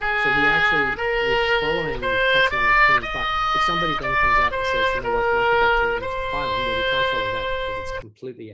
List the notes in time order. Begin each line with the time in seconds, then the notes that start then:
0.00 G#4
0.97 A#4
2.01 C5
2.50 D5
3.01 D#5
4.02 D5
4.51 C5
5.03 A#4
6.00 C5